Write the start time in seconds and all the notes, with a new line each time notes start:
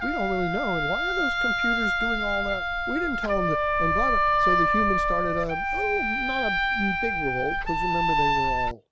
0.00 F5
3.28 D5
5.48 G5
7.66 A5